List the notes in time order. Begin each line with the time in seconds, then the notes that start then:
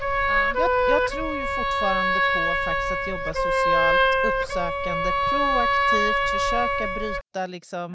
0.00 C#5
0.54 B4
1.10 C#5
3.34 C5
4.48 C#5